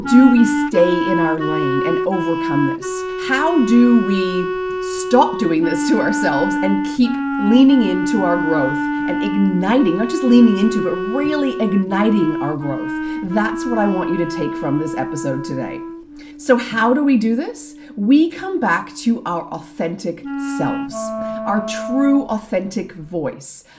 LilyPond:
\new Staff \with { instrumentName = "clarinet" } { \time 4/4 \tempo 4 = 86 cis'8 d'8 e'4 fis'4 e'4 | fis'1 | d'2 cis'4 d'4~ | d'2 fis'2~ |
fis'4 e'4 dis'4 e'4~ | e'2. d'4~ | d'1~ | d'4 cis'4 a2 | }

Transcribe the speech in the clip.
do we stay in our lane and overcome this? How do we stop doing this to ourselves and keep leaning into our growth and igniting, not just leaning into, but really igniting our growth. That's what I want you to take from this episode today. So, how do we do this? We come back to our authentic selves, our true authentic voice,